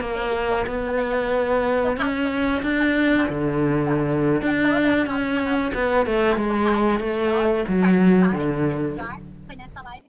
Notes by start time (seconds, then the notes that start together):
0.00 A#3
0.66 B3
1.96 C#4
2.62 D4
3.29 D3
4.41 D4
5.06 C#4
5.74 B3
6.06 A3
6.36 G#3
6.99 A3
7.68 F#3
8.32 D3